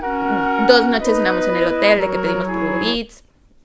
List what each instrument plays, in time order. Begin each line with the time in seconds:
0.00 clarinet C#4, bassoon F#4, oboe A#4, flute F#5
0.98 bassoon B3, clarinet D#4, oboe B4, flute D#5
1.49 clarinet E4
1.96 bassoon F#3, clarinet F#4, oboe A#4, flute C#5
2.46 clarinet E4, oboe G#4